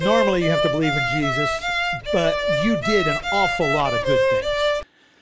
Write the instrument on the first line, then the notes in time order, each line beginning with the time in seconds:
violin
0.00 C5
0.40 D5
0.82 F5
1.21 E5
1.60 F5
2.05 D5
2.81 E5
3.23 F5
3.61 E5
3.85 D5
4.03 C5
4.41 D5